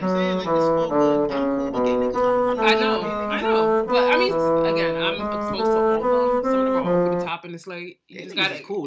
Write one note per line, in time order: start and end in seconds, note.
0.01 0.44 F#3
0.44 0.87 E3
0.88 1.28 D3
1.28 1.71 C#3
1.72 2.13 B2
2.13 2.56 B3
2.56 2.99 A3
3.00 3.40 G#3
3.40 3.83 A3
3.86 4.28 B3
4.28 5.13 E3
5.18 5.56 G#3
5.56 5.99 A3
6.01 6.42 B3
6.42 6.83 C4
6.83 7.26 F3